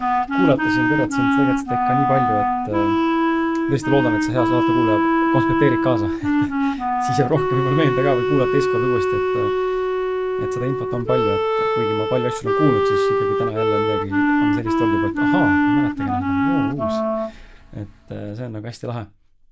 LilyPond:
\new Staff \with { instrumentName = "clarinet" } { \time 4/4 \tempo 4 = 111 b8 cis'8 dis'4 cis'4 b4~ | b4 e'2 dis'4 | e'2.~ e'8 d'8 | cis'8 b4 fis'2~ fis'8~ |
fis'1~ | fis'8 a'2~ a'8 g'4~ | g'4 a'4 d'4 e'4 | d'4. cis'16 b16 cis'4 a4 | }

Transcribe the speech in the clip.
kuulata siin kõrvalt sind tegelikult seda ikka nii palju, et äh, tõesti loodan, et sa hea saatekuulaja konspekteerid kaasa, et siis jääb rohkem võib-olla meelde ka või kuulad teist korda uuesti, et äh, et seda infot on palju, et kuigi ma palju asju olen kuulnud, siis ikkagi täna jälle midagi on sellist olnud juba, et ahaa, ma ei mäletagi enam seda, oo, uus et äh, see on nagu hästi lahe.